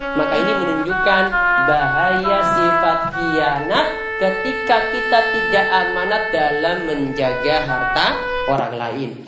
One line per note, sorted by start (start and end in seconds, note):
0.00 0.86 C#4
0.88 1.31 F#4
1.31 1.75 F4
1.78 2.22 F#4
2.22 3.11 E4
3.11 3.56 F#4
3.56 7.23 A4
7.23 7.66 B4
7.66 8.10 F#4
8.10 8.54 B4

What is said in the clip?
Maka ini menunjukkan bahaya sifat kianat ketika kita tidak amanat dalam menjaga harta orang lain.